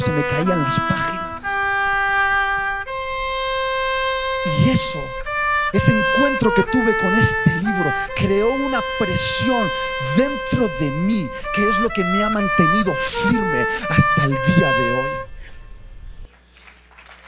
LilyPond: \new Staff \with { instrumentName = "oboe" } { \time 4/4 \tempo 4 = 126 b4 e'2 g'4~ | g'2 c''2~ | c''2. d''4 | c''4. ais'8 a'2 |
g'4 c''2.~ | c''1 | d''4 e''4 d''4 c''8 ais'8 | a'4 d''4 c''2 | }